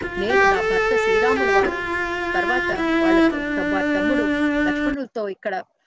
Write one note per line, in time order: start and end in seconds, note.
0.03 0.29 F4
0.29 0.55 G4
0.55 1.36 A4
1.36 1.64 G4
1.65 2.75 F4
2.76 3.30 E4
3.30 4.94 D4